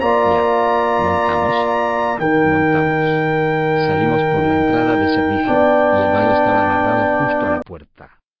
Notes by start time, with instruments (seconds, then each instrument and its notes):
0.00 tuba A#3, trombone F4, horn D5, trumpet A#5
2.17 tuba D#3, trombone D#4, horn A#4, trumpet G5
4.37 tuba D#4
5.43 tuba B3, trombone D4, horn D5